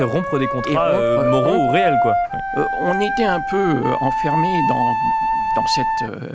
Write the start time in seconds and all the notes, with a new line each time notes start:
0.00 C#5
0.77 D5
1.51 F5
2.29 G5
3.80 A5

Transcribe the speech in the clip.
et rompre des contrats euh, moraux ou réels. Quoi. Euh, on était un peu enfermé dans, dans cette